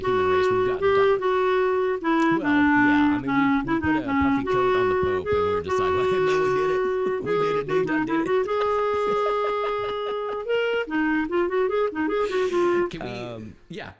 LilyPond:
\new Staff \with { instrumentName = "clarinet" } { \time 4/4 \tempo 4 = 149 fis'2 g'4 fis'4~ | fis'4 e'4 d'2 | cis'4 e'8 dis'8 cis'4 fis'4~ | fis'4 gis'4 fis'2~ |
fis'2 gis'4 fis'8 dis'8 | e'8 fis'8 gis'2.~ | gis'2 ais'4 dis'4 | f'8 fis'8 gis'8 dis'8 gis'8 fis'8 f'4 | }